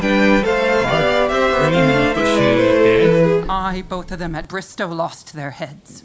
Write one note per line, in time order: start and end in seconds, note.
0.00 0.43 G3
0.00 0.42 D4
0.00 0.44 B4
0.00 0.44 G5
0.42 0.88 A3
0.42 0.85 A4
0.42 0.87 C5
0.42 1.28 F5
0.87 1.31 B3
0.87 1.72 G4
0.87 1.31 D5
1.28 1.51 C4
1.28 2.17 C5
1.28 1.71 E5
1.51 1.72 B3
1.72 2.16 A3
1.72 1.93 C4
1.72 2.14 F5
1.93 2.14 D4
2.14 2.57 G#3
2.14 3.42 E4
2.14 2.78 B4
2.14 2.35 E5
2.36 2.57 D5
2.57 3.00 A3
2.57 2.99 C5
2.78 3.21 A4
2.99 3.44 E3
2.99 3.42 B4
3.23 3.45 G#4